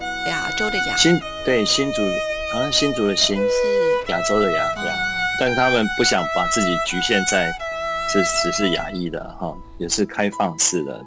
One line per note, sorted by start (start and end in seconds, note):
0.00 1.21 F#5
1.21 3.32 D#5
3.34 4.05 B4
4.06 4.76 E5
4.76 5.45 F#5
5.45 5.80 G5
5.82 6.17 F#5
6.17 6.88 E5
6.89 7.59 F#5
7.59 9.00 E5